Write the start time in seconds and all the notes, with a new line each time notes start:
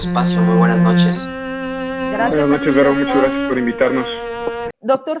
0.02 F3
1.15 C4
2.35 C#4
3.52 A#3